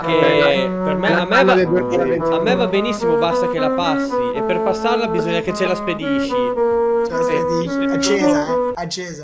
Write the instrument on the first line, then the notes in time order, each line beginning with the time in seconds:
bassoon
0.01 E3
0.53 F#3
1.62 B2
2.18 E3
2.45 F#3
2.71 G#3
2.99 A#3
3.28 B3
3.56 C4
3.81 C#4
4.09 B3
4.33 A3
5.46 G#3
6.00 C#4
6.28 B3
6.55 A#3
7.10 B3
7.64 C#4
8.18 D4
8.45 B3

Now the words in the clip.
che beh, per me, a me, va, a me, va, benissimo, basta che la passi. E per passarla bisogna che ce la spedisci. Ce la spedisci. Accesa, eh? Accesa.